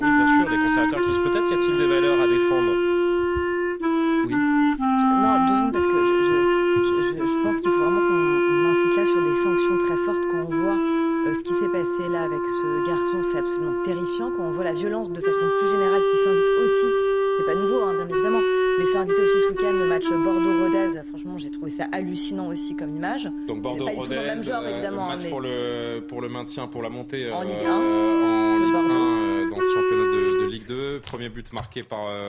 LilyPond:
\new Staff \with { instrumentName = "clarinet" } { \time 4/4 \tempo 4 = 63 d'8 dis'8 f'2. | e'8 d'8 c'4 f'4. e'8 | f'2. e'4 | f'1 |
g'2. fis'4 | g'8 fis'8 e'4 d'2~ | d'1~ | d'4 e'2 fis'4 | }